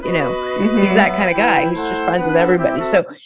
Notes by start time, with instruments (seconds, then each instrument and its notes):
0.00 bassoon B3, clarinet F#4, oboe B4, flute D#5
0.86 bassoon G3, clarinet B3, flute E5
1.07 bassoon F#3
1.30 bassoon E3, clarinet E4, flute G5
1.73 bassoon A3, oboe C5, flute F#5
2.15 bassoon B3, clarinet D4, oboe B4
2.38 oboe A4
2.55 bassoon C4, clarinet E4, oboe G4, flute E5
2.77 clarinet F#4, oboe A4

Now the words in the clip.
You know, he's Mhm. that kind of guy who's just friends with everybody. So